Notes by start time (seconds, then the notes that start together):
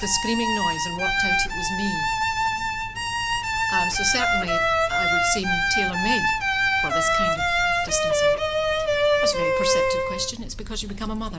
0.00 A#5
0.98 G5
1.49 A5
2.95 A#5
3.43 A5
3.94 G5
4.18 F5
4.47 E5
4.89 F5
5.43 G5
5.93 A5
6.40 G5
6.89 E5
7.37 F5
7.88 D#5
8.12 D5
8.37 D#5
8.86 D5
9.32 C5